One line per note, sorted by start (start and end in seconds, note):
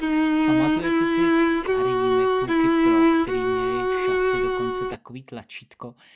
0.00 0.82 D#4
0.82 1.64 E4
1.66 2.48 F#4
2.48 3.27 E4
3.27 4.92 F#4